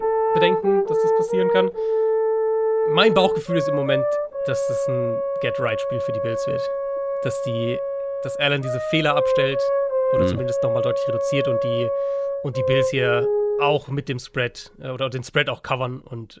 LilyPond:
\new Staff \with { instrumentName = "horn" } { \time 4/4 \tempo 4 = 139 a'4. g'8 a'4 ais'4 | a'1 | cis''4 d''4 cis''2~ | cis''1~ |
cis''1 | dis''4 c''4 cis''4 c''4 | cis''1~ | cis''4 c''4 gis'2 | }